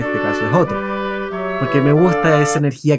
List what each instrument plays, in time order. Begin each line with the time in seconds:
0.00 bassoon D4, clarinet F#4, oboe A4, flute D5
0.64 bassoon G3, clarinet G4, oboe B4
1.30 bassoon F#3, oboe C#5, flute E5
1.63 bassoon E3
1.94 bassoon D3, clarinet A4, oboe D5, flute F5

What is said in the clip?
este caso es Otto. Porque me gusta esa energía